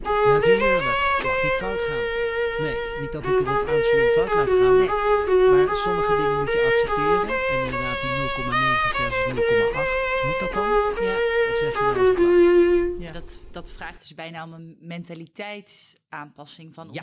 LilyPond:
\new Staff \with { instrumentName = "viola" } { \time 4/4 \tempo 4 = 148 gis'4 ais'8 c''8 cis''4 c''4 | ais'1 | fis'8 gis'8 ais'4. gis'8 fis'4 | gis'4 fis'4 gis'2 |
ais'4 gis'4 c''4 cis''4~ | cis''4 dis''4 cis''8 c''8 ais'4 | c''2 gis'4 ais'4~ | ais'4 gis'8 fis'8 f'2 | }